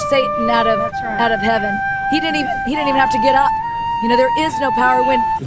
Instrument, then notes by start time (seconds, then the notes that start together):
flute
0.00 D5
0.91 G5
2.72 A5
3.61 A#5
4.51 A5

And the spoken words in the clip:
Satan out of right. out of heaven. He didn't even he didn't even have to get up. You know, there is no power when There's